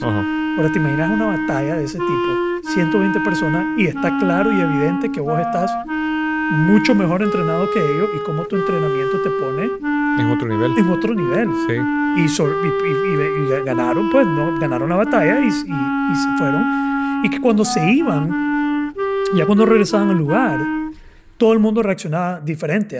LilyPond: \new Staff \with { instrumentName = "clarinet" } { \time 4/4 \tempo 4 = 92 dis'2. f'4 | dis'2 cis'2 | ais4 dis'2 gis'4~ | gis'4 g'2 d'4 |
e'4 f'8 e'8 d'4 g'4~ | g'4 e'2 d'4 | cis'2. b8 cis'8 | d'4 g'4 fis'8 e'8 dis'4 | }